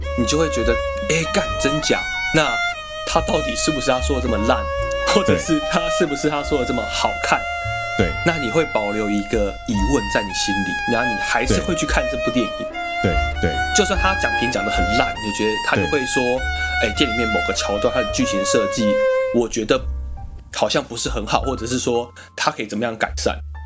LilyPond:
\new Staff \with { instrumentName = "violin" } { \time 4/4 \tempo 4 = 99 cis''2 dis''4 fis''4 | f''8 dis''2~ dis''8 cis''4~ | cis''4 dis''4 f''2~ | f''1 |
ais''4 gis''2 dis''4~ | dis''4 f''4 fis''4 gis''4 | f''4 ais''4 gis''4 fis''4 | f''4 dis''4 cis''4 c''4 | }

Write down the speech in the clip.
你就会觉得，哎，干真假？那他到底是不是他说的这么烂，或者是他是不是他说的这么好看？对，那你会保留一个疑问在你心里，然后你还是会去看这部电影。对对，就算他讲评讲的很烂，你就觉得他就会说，哎，店里面某个桥段，他的剧情设计，我觉得好像不是很好，或者是说他可以怎么样改善？